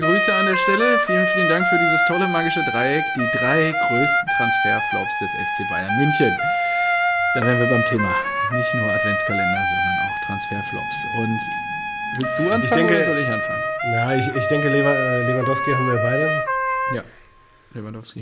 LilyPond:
\new Staff \with { instrumentName = "trumpet" } { \time 4/4 \tempo 4 = 113 dis''4 c''8 d''8 dis''4 f''4 | g''2 dis''4 f''4 | g''4 gis''16 g''16 gis''4. g''4 | f''2 dis''4 c''8 cis''8 |
dis''4. f''8 g''4 gis''4~ | gis''2. dis''4~ | dis''2 f''8 fis''8 dis''4~ | dis''4 cis''4 dis''4 c''4 | }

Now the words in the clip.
Grüße an der Stelle. Vielen, vielen Dank für dieses tolle magische Dreieck. Die drei größten Transferflops des FC Bayern München. Da wären wir beim Thema. Nicht nur Adventskalender, sondern auch Transferflops. Und willst du anfangen denke, oder soll ich anfangen? Ja, ich, ich denke, äh, Lewandowski haben wir beide. Ja, Lewandowski.